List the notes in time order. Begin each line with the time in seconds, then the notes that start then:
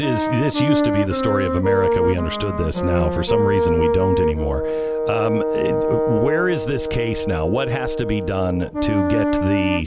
0.00 D#4
0.53 D4
1.09 C4
1.62 A#3
2.15 G#3
2.74 F3
3.26 A#3
4.33 D#3
8.73 D4